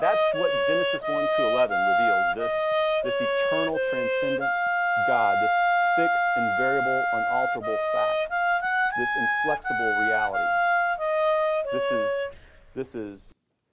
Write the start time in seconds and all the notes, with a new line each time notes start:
0.00 D#5
0.32 C#5
1.00 D#5
1.68 F5
2.38 D#5
3.03 C#5
3.72 C5
4.39 F5
7.60 D#5
8.29 F5
8.60 F#5
8.91 G#5
9.63 F#5
10.31 F5
10.97 D#5
11.64 C#5